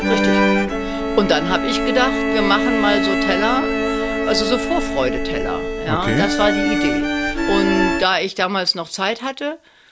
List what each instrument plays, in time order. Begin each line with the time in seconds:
0.00 cello G3, viola D4, violin B4 G5
0.67 cello A3, viola C#4, violin A4 E5
6.02 viola D4, cello D4, violin F#5
7.03 violin G5
7.35 cello C#4, viola E4, violin A5